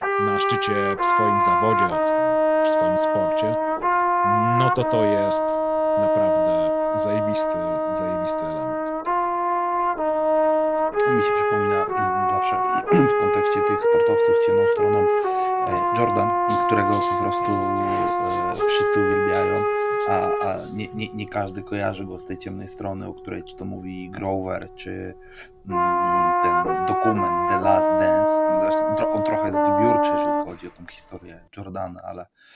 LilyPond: \new Staff \with { instrumentName = "trombone" } { \time 4/4 \tempo 4 = 63 g'4 f'4 dis'2 | f'4 dis'2.~ | dis'4. f'4 dis'4 gis'8~ | gis'8 fis'4 gis'4 ais'4 gis'8 |
fis'8 f'2. gis'8~ | gis'4. fis'2~ fis'8~ | fis'2. f'4 | fis'8 f'8 dis'2 d'4 | }